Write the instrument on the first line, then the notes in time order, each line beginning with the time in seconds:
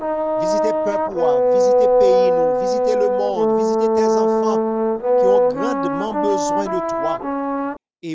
trombone
0.00 D#4
1.11 B3
3.32 A3
4.99 B3
5.53 C#4
6.13 D4
6.65 E4
7.22 C#4